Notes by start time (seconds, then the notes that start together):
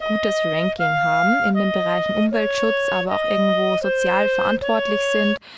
0.00 D#5
0.78 F5
1.53 D#5
2.31 C#5
3.08 D#5
3.81 C5
4.61 C#5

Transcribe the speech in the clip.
gutes Ranking haben in den Bereichen Umweltschutz, aber auch irgendwo sozial verantwortlich sind